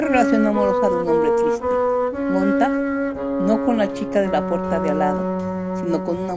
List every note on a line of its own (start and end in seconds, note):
0.00 0.52 C#4
0.52 1.05 B3
1.05 1.58 A#3
1.60 2.11 B3
2.11 3.14 C#4
3.14 4.19 C#3
4.23 6.34 F#3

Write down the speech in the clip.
relación amorosa de un hombre triste. Montag, no con la chica de la puerta de al lado, sino con una